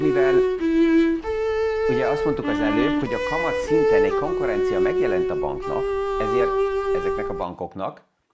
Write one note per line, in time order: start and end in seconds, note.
0.00 0.59 F#4
0.59 1.20 E4
1.23 2.42 A4
2.42 3.03 D4
3.05 3.66 B4
3.67 4.10 A4
4.10 4.25 G4
4.25 5.61 F#4
5.61 7.43 G4